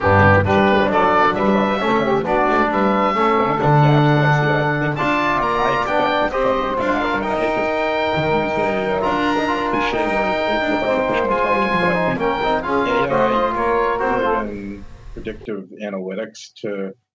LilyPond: <<
  \new Staff \with { instrumentName = "oboe" } { \time 4/4 \tempo 4 = 133 g'4 b'4 d''4 e''4~ | e''4 d''4 e''2 | fis''2. a''4 | ais''4 g''4 dis''4 f''4 |
g''1 | ais''4. gis''8 g''2~ | g''4 gis''2 g''4 | f''4 dis''4 cis''4 c''4 | }
  \new Staff \with { instrumentName = "saxophone" } { \time 4/4 d'4 g'4 a'4 b'4 | a'8 g'8 fis'4 b'4 a'4~ | a'2. d''4~ | d''2 c''4. ais'8~ |
ais'1~ | ais'1 | c''2. ais'4 | gis'8 ais'8 c''4 ais'4. a'8 | }
  \new Staff \with { instrumentName = "trombone" } { \time 4/4 b4 d'2. | cis'4 d'2 cis'4 | d'2. f'4~ | f'4 d'4 g'4 f'4 |
dis'1 | f'8. dis'16 f'4 dis'2~ | dis'4 f'4. dis'8 cis'8 dis'8 | f'4 fis'8 f'4. fis'8 f'8 | }
  \new Staff \with { instrumentName = "double bass" } { \time 4/4 g,4 g4 fis4 g4 | a4 b8 a8 g4 a4 | d2. d'4 | ais4 b4 c'4 d'4 |
dis'2 dis4 dis'4 | d'2 dis'4. d'8 | c'8 ais8 gis8 g8 f4 ais8 c'8 | cis'4 a4 ais4 c'4 | }
>>